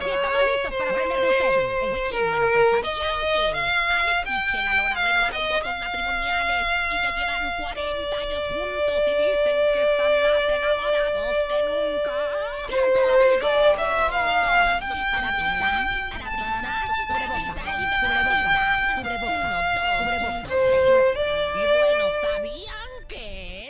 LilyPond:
\new Staff \with { instrumentName = "violin" } { \time 4/4 \tempo 4 = 85 cis''4 c''2 ais'4 | dis''4 f''4 g''4 f''8 dis''8 | f''2. d''4~ | d''1~ |
d''2 c''4 d''8 e''8 | f''4 g''2 a''4~ | a''4 g''2 f''4~ | f''4 c''4 d''2 | }